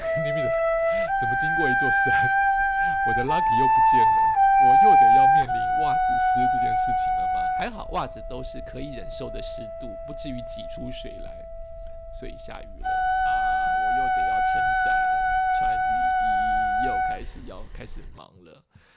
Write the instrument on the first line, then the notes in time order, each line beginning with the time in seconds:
flute
0.00 E5
1.06 G5
3.26 A5
4.35 G5
5.46 F#5
7.64 E5
12.81 F#5